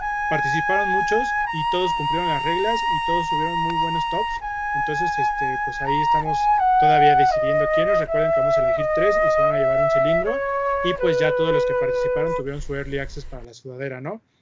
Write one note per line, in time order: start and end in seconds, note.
0.00 1.46 G#5
1.46 4.39 A#5
4.40 5.85 G#5
5.85 6.22 A#5
6.25 6.59 G#5
6.59 7.31 F#5
7.31 8.04 D#5
8.07 8.78 E5
8.78 9.51 D#5
9.51 10.24 E5
10.24 10.98 C#5
10.99 12.45 B4